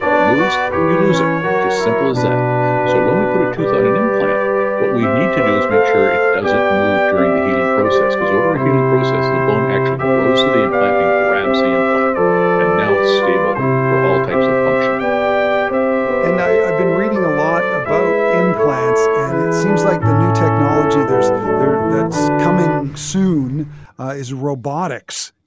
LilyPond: <<
  \new Staff \with { instrumentName = "trumpet" } { \time 4/4 \tempo 4 = 84 d''4 cis''2 b'4~ | b'4 d''2 e''4 | f''4 g''4 e''4 d''4 | c''2 e''4 f''4 |
e''4 d''2 c''4 | e''4 g''4 e''2 | d''4 e''4 cis''4 b'4 | a'2. b'4 | }
  \new Staff \with { instrumentName = "horn" } { \time 4/4 cis''8 b'4. ais'4 fis'4~ | fis'4 b'2 c''4~ | c''4 d''4. c''4 b'8 | g'2 c''4 d''4 |
c''2 b'4 g'4 | c''4 d''4 c''2~ | c''4 b'4 a'4 gis'4 | e'2 d'8 e'8 fis'4 | }
  \new Staff \with { instrumentName = "trombone" } { \time 4/4 d'8 fis'8 g'8 cis'8 fis'8 e'8 d'4~ | d'4 g'2. | a'4 g'2~ g'8 f'8 | e'2 g'2~ |
g'4 a'4 g'8 f'8 e'4 | g'2. a'4~ | a'4 e'2~ e'8 d'8 | cis'4. b8 a4 d'4 | }
  \new Staff \with { instrumentName = "tuba" } { \time 4/4 b4 e4 fis4 b,4 | b4 g2 c'8 b8 | a4 b4 c'4 g4 | c2 c'4 b4 |
c'4 f4 g4 c4 | c'4 b4 c'8 b8 a8 g8 | fis4 gis4 a4 e4 | a,4 a8 g8 fis8 e8 d4 | }
>>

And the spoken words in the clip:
If it moves, you lose it. Just simple as that. So when we put a tooth on an implant, what we need to do is make sure it doesn't move during the healing process because over a healing process, the bone actually grows to the implant and grabs the implant. And now it's stable for all types of function. And I, have been reading a lot about implants, and it seems like the new technology there's there that's coming soon uh, is robotics.